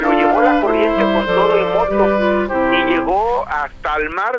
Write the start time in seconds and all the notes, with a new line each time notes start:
0.00 D4 F4 A4 F5
0.34 D4 B4
0.60 A3 E4 E5
0.66 C5
0.95 G3
1.25 F3 A4 D5
1.87 G3 G4 B4
2.17 F4
2.47 C3 E4 G4 C5